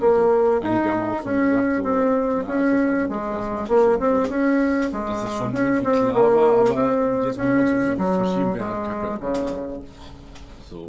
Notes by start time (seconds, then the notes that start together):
0.00 A#3
0.62 D#4
1.24 C#4
1.83 C4
2.47 C#4
3.09 G#3
3.68 A#3
3.99 C4
4.28 C#4
4.92 G#3
5.52 C#4
5.84 C4
6.13 A#3
6.74 C4
7.36 C#4
7.98 F#3
8.58 G#3
9.19 C#3